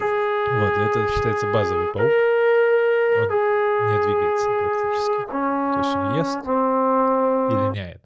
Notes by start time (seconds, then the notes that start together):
0.00 G#4
1.98 A#4
3.29 G#4
5.31 C#4
6.43 C4